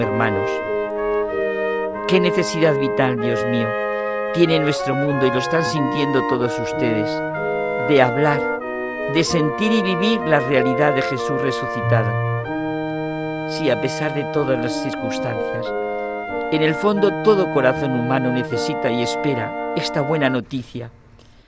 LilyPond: <<
  \new Staff \with { instrumentName = "trumpet" } { \time 4/4 \tempo 4 = 94 c''4. cis''8 dis''4 c''4~ | c''4 dis''2 f''8 fis''8 | gis''4 ais''4 fis''4. f''8~ | f''4. dis''4 d''4. |
dis''8 f''4 d''2 g''8~ | g''1~ | g''8 f''2 g''4.~ | g''4 f''2. | }
  \new Staff \with { instrumentName = "horn" } { \time 4/4 g'4 gis'4 ais'4 gis'4~ | gis'4 c''2 cis''4~ | cis''8 b'8 ais'2~ ais'8 b'8~ | b'8 ais'4 fis'8 gis'8 ais'4.~ |
ais'8 c''4 ais'2~ ais'8~ | ais'2.~ ais'8 c''8~ | c''4. ais'2~ ais'8~ | ais'1 | }
  \new Staff \with { instrumentName = "trombone" } { \time 4/4 dis'1~ | dis'4 gis'2~ gis'8 fis'8 | f'2 dis'2~ | dis'8 d'4 dis'4 f'4.~ |
f'2.~ f'8 dis'8~ | dis'1~ | dis'4. d'4 dis'4.~ | dis'4 d'2. | }
  \new Staff \with { instrumentName = "tuba" } { \time 4/4 c'8 ais8 gis4 g4 gis4~ | gis2. cis'4 | cis4 d'4 dis'8 dis4 gis8~ | gis8 ais8 b4. ais4.~ |
ais8 a4 ais4 ais,4 dis8~ | dis2~ dis8 dis'8 d'8 c'8 | ais8 gis4 ais4 dis4.~ | dis4 ais2. | }
>>